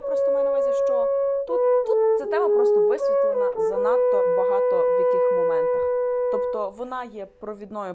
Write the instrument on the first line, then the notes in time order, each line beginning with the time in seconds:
horn
0.00 C#5
1.47 B4
1.84 A4
2.23 G#4
2.97 C#5
3.33 B4
3.55 A4
3.73 B4